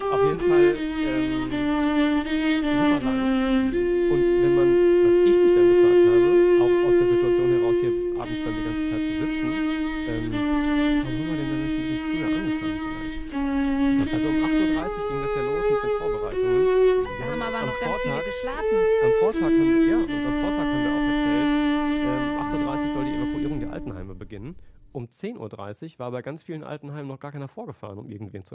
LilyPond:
\new Staff \with { instrumentName = "viola" } { \time 4/4 \tempo 4 = 80 g'8 f'8 dis'4 d'4 dis'8 d'8 | c'4 f'2.~ | f'2. dis'4~ | dis'4.~ dis'16 d'4 dis'4~ dis'16~ |
dis'4.~ dis'16 cis'4 dis'4 gis'16~ | gis'4.~ gis'16 fis'4 b'4~ b'16~ | b'8. a'4 e'4 d'4~ d'16~ | d'1 | }